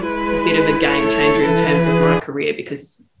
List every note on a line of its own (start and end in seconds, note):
0.00 0.80 G#3
0.00 2.01 E4
0.00 0.81 B4
0.00 1.00 B4
0.80 1.40 A3
0.80 1.41 C#5
1.00 1.80 A4
1.41 2.20 E3
1.41 2.20 B4
1.84 2.20 G#4
2.01 2.20 D4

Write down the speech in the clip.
a bit of a game changer in terms of my career because